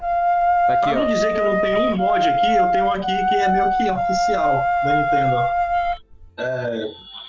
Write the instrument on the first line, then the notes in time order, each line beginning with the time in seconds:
flute
0.00 F5
0.94 D#5
1.97 F5
3.00 F#5
3.95 F5